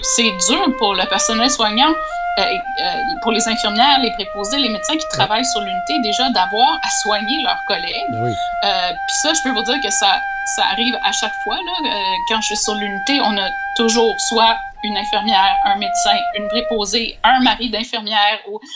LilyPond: \new Staff \with { instrumentName = "flute" } { \time 4/4 \tempo 4 = 114 c''2 d''4 dis''4 | f''4 g''4 f''2 | dis''2 f''2 | g''2. f''4~ |
f''4 g''2.~ | g''2 ais''4. gis''8 | g''1 | gis''4 g''4 f''4 dis''4 | }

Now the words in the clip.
C'est dur pour le personnel soignant. Euh, euh, pour les infirmières, les préposés, les médecins qui travaillent sur l'unité, déjà d'avoir à soigner leurs collègues. Ben puis ça, je peux vous dire que ça, ça arrive à chaque fois. Là. quand je suis sur l'unité, on a toujours soit une infirmière, un médecin, une préposée, un mari d'infirmière ou,